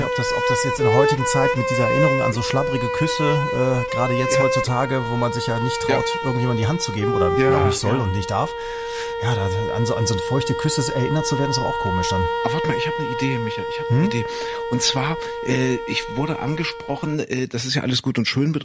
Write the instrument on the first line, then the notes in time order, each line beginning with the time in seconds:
violin
0.00 B4
0.78 A4
1.18 B4
1.55 C5
2.35 B4
3.87 C5
4.67 A#4
6.98 G4
7.81 A#4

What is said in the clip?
nicht, ob das, ob das jetzt in der heutigen Zeit mit dieser Erinnerung an so schlabbrige Küsse, äh, gerade jetzt ja. heutzutage, wo man sich ja nicht traut, ja. irgendjemand die Hand zu geben oder ja, nicht soll und nicht darf. Ja, da, an so, an so feuchte Küsse erinnert zu werden, ist aber auch komisch dann. Aber warte mal, ich habe eine Idee, Micha. Ich habe eine hm? Idee. Und zwar, äh, ich wurde angesprochen, äh, das ist ja alles gut und schön mit